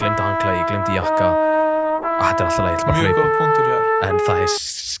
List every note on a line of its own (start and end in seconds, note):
0.00 1.01 E4
1.02 2.02 D#4
2.02 3.04 E4
3.04 4.05 A4
4.09 4.58 G#4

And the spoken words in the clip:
glemdi hanglaði, ég glemdi jakka, að þetta er alltaf læg, ég ætla bara að mjög hlaupa. góð punktur hjá þér. En það er